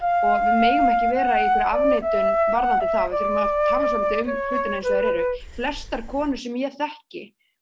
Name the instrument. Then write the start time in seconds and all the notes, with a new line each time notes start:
flute
0.00 F5
1.13 F#5
1.71 D5
2.01 E5
2.55 F#5
2.80 E5
3.11 D5
4.25 C#5
4.82 B4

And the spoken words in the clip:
og við megum ekki vera í einhverju afneitun varðandi það, við þurfum að tala svolítið um hlutina eins og þeir eru. Flestar konur sem ég þekki